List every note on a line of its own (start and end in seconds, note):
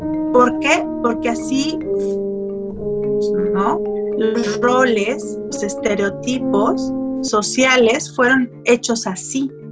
0.00 1.82 D#4
1.83 2.74 G3
2.79 5.49 G#3
5.49 6.38 C#4
6.38 7.28 C4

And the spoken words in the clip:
¿Por qué? Porque así, ¿no? Los roles, los estereotipos sociales fueron hechos así,